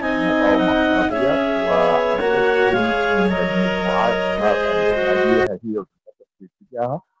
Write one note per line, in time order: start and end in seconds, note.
0.00 1.09 C4
0.00 1.09 D#4
0.00 1.10 D#5
0.00 0.55 G#5
0.58 1.09 F#5
1.09 1.65 C#4
1.09 2.18 G#4
1.09 4.38 C#5
1.09 2.18 E5
1.67 2.20 B3
2.19 2.72 A#3
2.19 2.75 F#4
2.19 2.72 F#5
2.72 3.27 G#3
2.72 3.28 G#4
2.72 3.27 F5
3.28 4.38 F#3
3.28 4.37 A#4
3.28 5.47 D#5
4.38 5.47 G#3
4.38 4.93 G#4
4.38 5.47 C5
4.93 5.47 F#4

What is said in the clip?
مقاومه اضافيه وحتشكل من المجموعات اللي هتلاقيها هي وتنفتح في اتجاهها